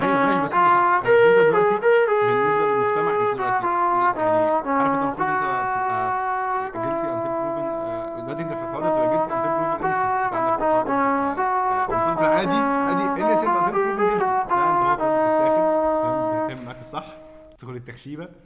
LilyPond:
\new Staff \with { instrumentName = "trombone" } { \time 4/4 \tempo 4 = 116 cis'4 f'4 ais'4 gis'8 ais'8 | gis'2~ gis'8 fis'8 f'4 | dis'4 cis'4 fis'2~ | fis'4 e'2.~ |
e'4 dis'4 e'4 fis'4 | e'8 dis'8 cis'4 fis'4 e'8 dis'8 | cis'4. dis'8 f'8 g'8 gis'8 fis'8 | f'4 dis'2. | }